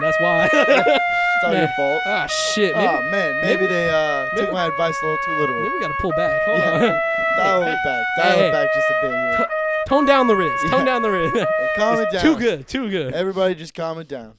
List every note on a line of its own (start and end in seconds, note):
0.00 0.75 D#5
0.75 1.51 F5
1.51 2.27 F#5
2.28 4.56 D#5
4.56 6.08 C#5
6.09 6.83 D#5
6.83 7.59 E5
7.61 8.36 F#5
8.38 9.09 D#5
9.09 9.47 E5
9.49 9.87 D#5
9.89 11.40 C#5
11.40 12.16 D#5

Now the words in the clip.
That's why. It's all your fault. ah, shit. Maybe, oh man, maybe, maybe- they uh, maybe- took my advice a little too literal. maybe we got to pull back. Hold Yeah. on. Dial Hey, it back. Dial hey. it back just a bit here. T- Tone down the. Tone Yeah. down the wrist. Hey, calm it down. Too good. Too good. Everybody, just calm it down.